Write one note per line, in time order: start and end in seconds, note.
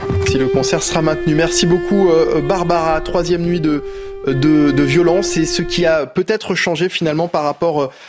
0.00 0.84 G4
0.85 3.41 F4
3.41 4.27 G4
4.27 5.98 F4